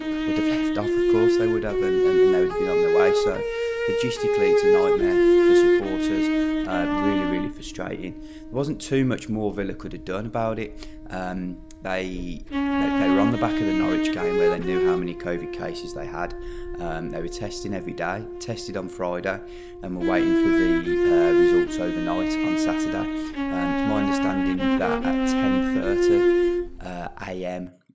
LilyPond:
\new Staff \with { instrumentName = "viola" } { \time 4/4 \tempo 4 = 72 dis'4 f'4 fis'4 gis'4 | ais'4 gis'4 f'4 dis'4 | d'4 dis'2.~ | dis'2. cis'4 |
dis'4 gis'8 fis'8 f'2~ | f'1 | e'4 f'4 dis'2 | cis'4. c'16 ais16 c'4 f'4 | }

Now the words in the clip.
would have left off, of course, they would have, and, and, and, they would have been on their way. So, logistically, it's a nightmare for supporters. Uh, really, really frustrating. There wasn't too much more Villa could have done about it. Um, they they, they were on the back of the Norwich game where they knew how many COVID cases they had. Um, they were testing every day, tested on Friday, and were waiting for the uh, results overnight on Saturday. Um, it's my understanding that at 10.30 uh, a.m